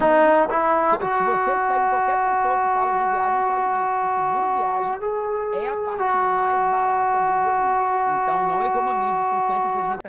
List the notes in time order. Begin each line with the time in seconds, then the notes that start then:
0.00 D#4
0.50 E4
1.00 F#4
5.00 G#4
5.98 F#4